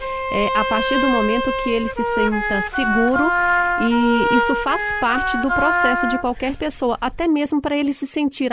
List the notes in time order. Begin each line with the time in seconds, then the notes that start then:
0.00 C5
1.96 A#4
2.31 G#4
2.72 F#4
3.12 F4
3.90 A#4
4.67 G#4
5.06 F#4
5.48 F4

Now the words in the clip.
é, a partir do momento que ele se sinta seguro e isso faz parte do processo de qualquer pessoa, até mesmo para ele se sentir